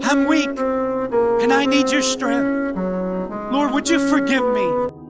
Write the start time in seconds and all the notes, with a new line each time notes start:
0.00 C#4
0.55 C4
1.10 A#3
1.63 C4
2.19 C#4
2.74 F#3
3.29 G#3
3.84 C#4
4.35 B3